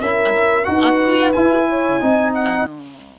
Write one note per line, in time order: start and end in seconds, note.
0.00 0.67 C#4
0.00 0.65 E4
0.00 0.68 A#4
0.00 0.64 E5
0.64 1.34 D#4
0.64 1.31 F#4
0.64 1.31 F#5
0.72 1.69 B4
1.32 2.00 E4
1.32 2.01 E4
1.32 2.32 G#5
1.69 2.02 C#5
2.00 2.67 C4
2.00 2.67 D#4
2.00 2.67 D#5
2.34 2.67 F#5